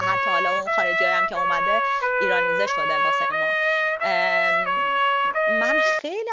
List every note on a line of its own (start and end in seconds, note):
0.00 0.65 C#5
0.65 1.32 E5
1.34 2.01 C#5
2.01 2.66 B4
2.66 3.31 C#5
3.31 3.98 D#5
4.00 4.65 E5
4.65 5.32 C#5
5.34 5.99 D#5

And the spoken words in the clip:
حتی حالا اون خارجی هم که اومده ایرانیزه شده واسه ما. من خیلی